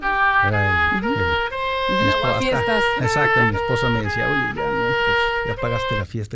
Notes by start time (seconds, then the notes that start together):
0.01 G4
0.52 G#4
1.02 A#4
1.50 C5
2.51 A#4
3.02 A4
3.52 A#4
4.03 G#4
4.55 A#4
5.57 C5